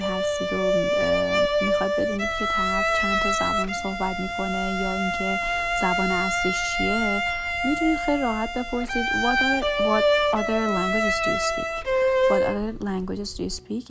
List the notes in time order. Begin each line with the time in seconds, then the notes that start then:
0.00 D5
2.19 E5
3.68 F5
8.88 G5
9.61 D5
10.36 E5
11.85 C5